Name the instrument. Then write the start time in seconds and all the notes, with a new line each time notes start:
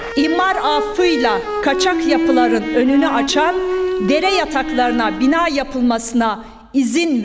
viola
0.00 A#4
0.50 G#4
0.97 A#4
1.42 G#4
1.68 F#4
1.90 E4
2.60 D#4
2.85 C#4
3.29 F#4
4.22 G#4
4.44 D#4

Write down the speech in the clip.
İmar affıyla kaçak yapıların önünü açan, dere yataklarına bina yapılmasına izin